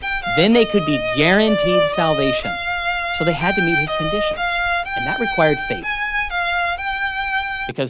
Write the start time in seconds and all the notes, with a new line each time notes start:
0.02 G5
0.22 F5
0.51 D#5
1.46 D5
1.93 D#5
2.42 F5
3.39 G5
3.87 D#5
4.36 F5
4.85 G5
5.82 G#5
6.30 F5
6.77 G5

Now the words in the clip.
Then they could be guaranteed salvation. So, they had to meet his conditions, and that required faith. Because